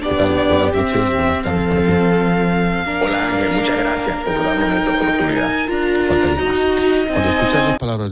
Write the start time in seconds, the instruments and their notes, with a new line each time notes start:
0.00 cello B3, viola D4, violin G4 D5
0.73 cello C4, viola C4, violin E5
1.42 cello F3, violin A4 F5
2.85 cello A#3, viola D4, violin A#4
4.26 cello D#4, viola D#4, violin G5
5.34 violin G#5
5.67 cello D4, viola F4, violin A#5
6.36 cello D#4, viola F#4, violin D#5
7.06 cello C4, viola D#4
7.12 violin G#5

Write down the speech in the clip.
¿qué tal? Buenas noches, buenas tardes para ti. Hola Ángel, muchas gracias por darnos esta oportunidad. Faltaría más. Cuando escuchas las palabras